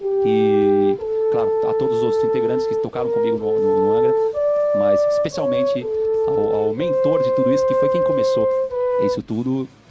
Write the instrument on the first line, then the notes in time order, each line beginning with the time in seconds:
horn
0.00 G4
0.98 A4
2.93 A#4
3.39 A4
4.33 D5
5.31 C#5
5.81 A4
6.77 C5
8.70 B4